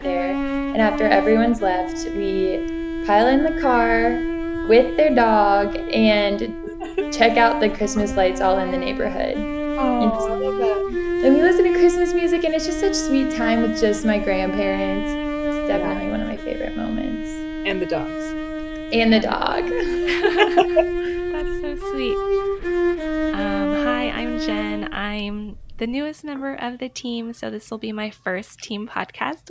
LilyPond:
\new Staff \with { instrumentName = "viola" } { \time 4/4 \tempo 4 = 77 cis'4 d'4 e'2~ | e'1~ | e'4 d'4 c'2 | d'4 g'4 f'2 |
dis'2 d'2~ | d'4 dis'2.~ | dis'4 f'2. | g'4 f'8 dis'8 d'4 dis'4 | }